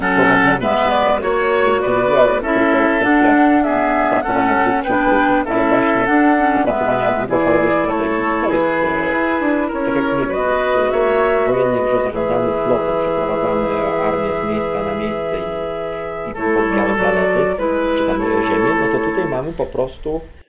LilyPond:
<<
  \new Staff \with { instrumentName = "flute" } { \time 4/4 \tempo 4 = 99 fis''4 e''8 d''8 cis''4 d''4 | e''4 fis''4 e''4 fis''4 | g''4 e''4 fis''4 e''4 | d''4 cis''4 b'2 |
cis''4 dis''4 e''4 dis''4 | e''1~ | e''2. cis''4 | d''4 b'4 cis''2 | }
  \new Staff \with { instrumentName = "oboe" } { \time 4/4 a'4 b'4 cis''4 b'4 | a'2 gis'4 a'4 | b'4 a'2 b'4 | gis'4 a'4 gis'2 |
ais'4 b'4 cis''4 b'4~ | b'1~ | b'2. a'4~ | a'4 b'4 a'2 | }
  \new Staff \with { instrumentName = "clarinet" } { \time 4/4 cis'4 b4 fis'2 | e'4 d'4 b4 cis'4 | d'4 e'4 d'8 cis'8 b4 | e'1~ |
e'4 fis'2. | gis'1~ | gis'2. e'4 | fis'4 e'2. | }
  \new Staff \with { instrumentName = "bassoon" } { \time 4/4 fis4 gis4 ais4 b4 | cis'4 d'2 cis'4 | b4 cis'4 d'4 gis4 | e4 a4 e4 e'8 d'8 |
cis'4 b4 ais4 b4 | e1~ | e2. a8 g8 | fis4 gis4 a2 | }
>>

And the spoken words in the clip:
wprowadzenie naszej strategii, żeby to nie była tylko kwestia opracowania dwóch, trzech ruchów, ale właśnie opracowania długofalowej strategii. I to jest e, tak jak nie wiem, w wojennej grze zarządzamy flotą, przeprowadzamy armię z miejsca na miejsce i, i podbijamy planety, czy tam Ziemię, no to tutaj mamy po prostu